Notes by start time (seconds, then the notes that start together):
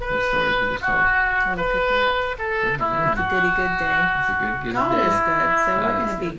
0.00 B4
0.81 F#4
1.57 B4
2.38 A4
2.79 E4
3.15 F#4
4.75 E4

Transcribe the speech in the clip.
Those stories we just told. Look at that. Bring it in. It's a goody good day. It's a good, good God day. God is good, so God we're going to be good.